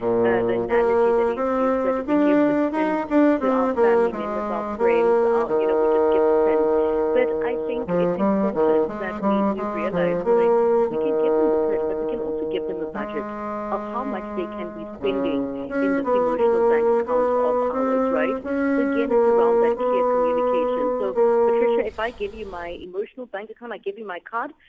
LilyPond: \new Staff \with { instrumentName = "bassoon" } { \time 4/4 \tempo 4 = 88 ais,4 ais4 c'4 d'4 | dis'8 d'8 c'8 ais8 gis4 ais4 | dis2.~ dis8 f8 | g8 dis8 gis8 g8 gis8 f8 ais4 |
dis2. gis4~ | gis2 cis4 cis'8 b8 | ais4 b4 c'4 cis'4 | ais4 b2 ais4 | }